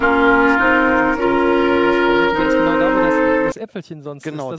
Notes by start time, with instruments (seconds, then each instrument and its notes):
0.00 bassoon A#3, clarinet C#4, oboe F4, flute A#4
0.58 bassoon C4, clarinet D#4
1.15 bassoon C#4, clarinet F4, oboe A#4
2.31 bassoon C4, clarinet D#4, flute C5
2.95 oboe A4